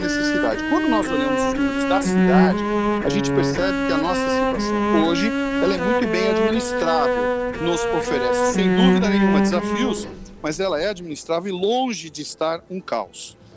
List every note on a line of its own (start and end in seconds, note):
0.00 0.50 D4
0.54 1.04 D#4
1.05 1.55 C4
1.56 2.04 C#4
2.04 2.51 F#3
2.51 3.01 G#3
3.05 3.55 C#3
3.58 4.05 C#4
4.05 4.55 C4
4.55 5.05 G#3
5.05 5.78 C#4
5.78 6.03 B3
6.03 6.53 A3
6.53 7.53 B3
7.55 8.04 A#3
8.04 8.54 B3
8.54 9.02 F#3
9.02 9.52 G3
9.52 10.02 G#3